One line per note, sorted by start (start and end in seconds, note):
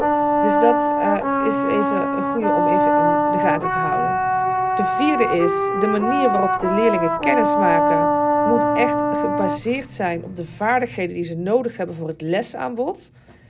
0.00 1.20 D4
1.21 2.40 C#4
2.40 3.60 D4
3.62 5.38 F#4
5.38 5.98 G4
5.99 6.59 F#4
6.61 7.21 E4
7.21 9.61 D4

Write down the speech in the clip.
Dus dat uh, is even een goede om even in de gaten te houden. De vierde is de manier waarop de leerlingen kennis maken. moet echt gebaseerd zijn op de vaardigheden die ze nodig hebben voor het lesaanbod.